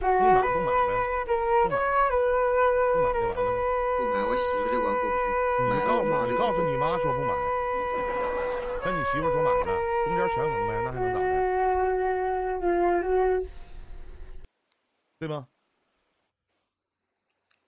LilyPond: \new Staff \with { instrumentName = "flute" } { \time 4/4 \tempo 4 = 143 fis'4 b'2 ais'4 | cis''4 b'2~ b'8 ais'8 | b'1~ | b'1~ |
b'1~ | b'4 cis''4 b'4 ais'4~ | ais'2 fis'2~ | fis'2 f'4 fis'4 | }